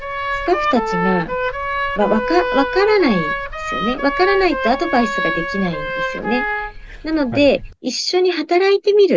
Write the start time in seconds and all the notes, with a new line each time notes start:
0.00 C#5
0.52 D5
0.74 A4
1.27 B4
1.52 C#5
1.99 B4
2.98 C#5
3.51 D#5
3.97 C#5
4.50 C5
4.70 C#5
5.71 C5
6.23 G#4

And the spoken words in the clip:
スタッフたちが、わ、わか、わからないですよね。わからないとアドバイスができないんですよね。なので、はい一緒に働いてみる。